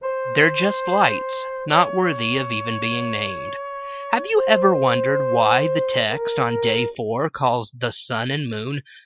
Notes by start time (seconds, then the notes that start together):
0.01 C5
1.70 C#5
4.35 C5
6.09 A#4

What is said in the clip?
They're just lights, not worthy of even being named. Have you ever wondered why the text on day 4 calls the sun and moon